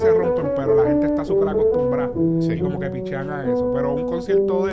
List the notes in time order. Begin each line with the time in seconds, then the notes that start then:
0.00 A3
0.23 B3
0.42 C#4
0.66 A3
0.84 D4
1.28 G3
1.52 A3
1.71 B3
2.14 E3
2.59 F#3
3.43 B3
4.28 G3